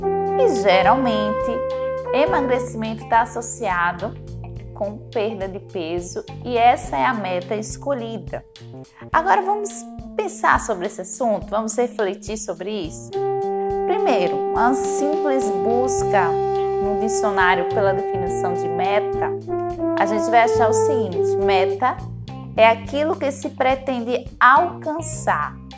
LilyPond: \new Staff \with { instrumentName = "horn" } { \time 4/4 \tempo 4 = 88 g'4 c''2 b'4 | a'1~ | a'1~ | a'1~ |
a'2.~ a'16 g'8.~ | g'1~ | g'1~ | g'8 f'8 e'4 a'4 g'4 | }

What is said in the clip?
E geralmente, emagrecimento está associado com perda de peso e essa é a meta escolhida. Agora vamos pensar sobre esse assunto, vamos refletir sobre isso. Primeiro, uma simples busca no dicionário pela definição de meta, a gente vai achar o seguinte: meta é aquilo que se pretende alcançar,